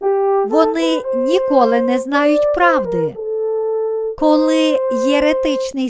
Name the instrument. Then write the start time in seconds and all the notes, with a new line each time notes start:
horn
0.01 G4
0.49 A4
0.78 B4
1.03 C5
2.11 D5
2.60 C5
2.85 A#4
3.14 A4
4.18 C5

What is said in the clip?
Вони ніколи не знають правди. Коли єретичний